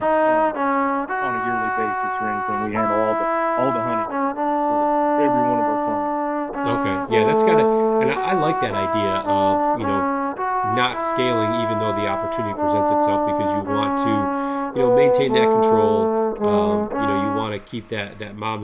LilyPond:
\new Staff \with { instrumentName = "trombone" } { \time 4/4 \tempo 4 = 110 dis'4 cis'4 fis'2~ | fis'4 e'2~ e'8 cis'8 | d'1 | cis'4 a2 fis'4 |
e'4 d'4 cis'4 fis'4 | e'2. d'4~ | d'4 cis'2 b4 | a2 gis4 cis'4 | }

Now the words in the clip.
um, on a yearly basis or anything. We handle all the all the hunting for every one of our clients. Okay, yeah, that's got to, and I, I like that idea of you know not scaling even though the opportunity presents itself because you want to you know maintain that control um, you know you want to keep that that mom